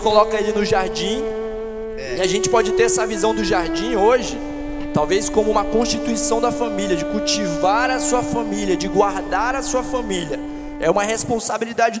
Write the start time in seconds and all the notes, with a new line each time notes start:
0.00 A3
2.07 F#4
3.11 E4
4.15 D4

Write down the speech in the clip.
coloca ele no jardim, é. e a gente pode ter essa visão do jardim hoje, talvez como uma constituição da família, de cultivar a sua família, de guardar a sua família. É uma responsabilidade